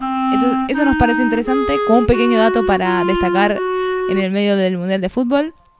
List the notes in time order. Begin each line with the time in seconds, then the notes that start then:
0.00 C4
0.71 D#4
1.43 G#4
2.09 F#4
2.82 F4
3.52 F#4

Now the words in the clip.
Entonces, eso nos parece interesante como un pequeño dato para destacar en el medio del Mundial de Fútbol